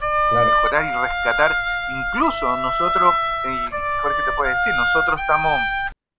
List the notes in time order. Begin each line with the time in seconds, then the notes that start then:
0.00 D5
0.73 F5
2.22 E5
3.70 D5
4.43 F5
5.15 G5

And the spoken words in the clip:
Claro, mejorar y rescatar. Incluso nosotros, y y Jorge te puede decir, nosotros estamos